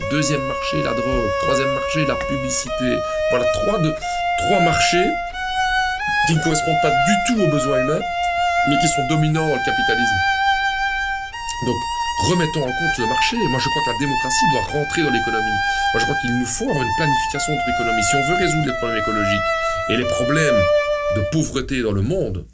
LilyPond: \new Staff \with { instrumentName = "violin" } { \time 4/4 \tempo 4 = 90 cis''1 | dis''2 f''2 | fis''4 gis''8 fis''16 f''4~ f''16 dis''4 | f''2 g''2~ |
g''4 ais''2 g''8 a''8 | ais''4 a''4 g''2~ | g''4 a''4 f''2 | e''2 d''2 | }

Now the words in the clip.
Deuxième marché, la drogue. Troisième marché, la publicité. Voilà trois, de, trois marchés qui ne correspondent pas du tout aux besoins humains, mais qui sont dominants dans le capitalisme. Donc, remettons en compte le marché. Moi, je crois que la démocratie doit rentrer dans l'économie. Moi, je crois qu'il nous faut avoir une planification de notre économie. Si on veut résoudre les problèmes écologiques et les problèmes de pauvreté dans le monde,